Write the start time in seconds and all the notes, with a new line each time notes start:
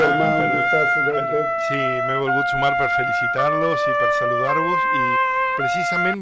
0.00 F5
1.12 E5
2.26 F5
3.37 D5
4.47 C5
5.58 F5